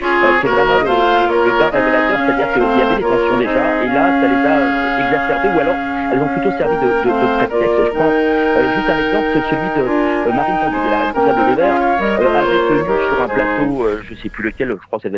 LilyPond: <<
  \new Staff \with { instrumentName = "flute" } { \time 4/4 \tempo 4 = 140 cis''4. dis''8 f''4 cis''4 | dis''4 f''2 cis''4 | dis''4 f''2.~ | f''2.~ f''8 g''8~ |
g''8 f''4 d''4 g''4.~ | g''2. gis''4 | g''4 gis''4 g''4 f''4 | dis''4 cis''2 c''4 | }
  \new Staff \with { instrumentName = "oboe" } { \time 4/4 gis'4 ais'4 c''4 ais'4 | gis'4. ais'8 c''4 ais'4 | gis'1~ | gis'2.~ gis'8 ais'8~ |
ais'8 c''4 ais'2~ ais'8~ | ais'1~ | ais'4 c''4 ais'4 gis'8 cis''8~ | cis''8 c''4. ais'4 gis'4 | }
  \new Staff \with { instrumentName = "clarinet" } { \time 4/4 f'4 fis'4 f'2 | dis'4 cis'4 c'4 f'4 | dis'4 cis'2.~ | cis'1~ |
cis'8 c'4 f'4 dis'4.~ | dis'2. f'4 | dis'2 cis'8 dis'8 f'4 | ais'8 f'4. g'4 dis'4 | }
  \new Staff \with { instrumentName = "bassoon" } { \time 4/4 cis'8 c'8 ais4 a4 ais4 | c'4 cis'4 a4 ais4 | c'4 cis'2 cis4~ | cis2~ cis8 cis'4 ais8~ |
ais8 a4 ais4 dis4.~ | dis2 dis'4 d'4 | dis'4 gis4 ais8 c'8 cis'4 | g8 a8 ais4 dis4 gis4 | }
>>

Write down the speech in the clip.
Euh, c'est vraiment le, bain révélateur, c'est-à-dire qu'il y avait des tensions déjà, et là, ça les a euh, exacerbées, ou alors elles ont plutôt servi de, prétexte. Je prends juste un exemple, c'est celui de Marine Tondulier, la responsable des Verts, avait tenu sur un plateau, je ne sais plus lequel, je crois que ça devait